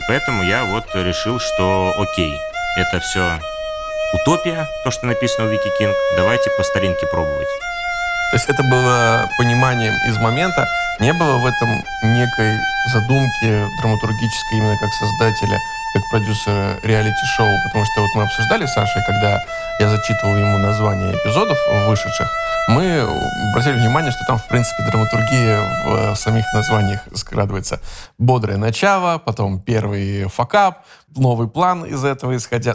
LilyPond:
\new Staff \with { instrumentName = "violin" } { \time 4/4 \tempo 4 = 71 f''4 dis''2 f''8 fis''8 | dis''2 cis''2~ | cis''4 f''4 g''4 gis''8 g''8 | f''4 gis''4 g''4. gis''8 |
a''1 | g''4 a''8 g''8 f''4 e''4~ | e''4 d''4 e''4 fis''4~ | fis''4 e''2 fis''4 | }